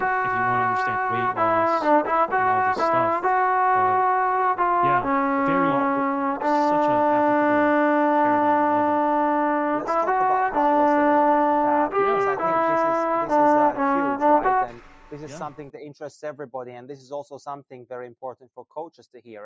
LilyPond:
\new Staff \with { instrumentName = "trombone" } { \time 4/4 \tempo 4 = 131 fis'2. e'4 | d'8 e'8 fis'4 e'4 fis'4~ | fis'2 f'4 cis'4~ | cis'2 d'2~ |
d'1~ | d'4. e'8 fis'4 d'4~ | d'2 g'4 e'4~ | e'4 d'4 cis'4 d'8 fis'8 | }